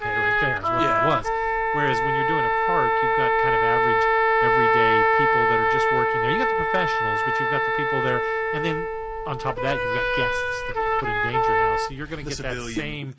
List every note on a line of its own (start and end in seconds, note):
0.00 0.59 G#4
0.62 1.21 E4
1.23 9.55 A4
9.56 10.74 B4
10.74 11.03 A4
11.03 11.32 G#4
11.32 11.92 A4